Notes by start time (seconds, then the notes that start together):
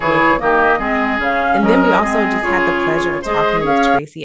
0.00 E3 E4 G#4 C#5
0.39 D#3 A#3 G4 D#5
0.78 G#3 C4 G#4
1.18 C#3 C#4 F5
1.61 F#3 A#4 D#5
2.02 G#3 C4 G#4
2.41 C#3 F4 C#5
3.21 G#3 G#4 C5 D#5
3.60 C#4 C#5 F5